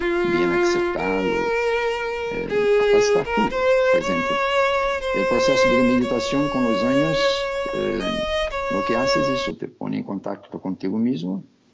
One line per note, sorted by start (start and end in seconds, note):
0.00 0.97 F4
0.97 2.47 A#4
2.49 3.24 G#4
3.25 3.50 A#4
3.50 4.00 C5
4.00 5.00 C#5
5.00 6.00 C5
6.01 8.00 C#5
8.00 8.50 D#5
8.50 9.50 C#5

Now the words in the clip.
bien aceptado. Eh, va a estar tú presente. El proceso de meditación con los años, eh, lo que hace es eso, te pone en contacto contigo mismo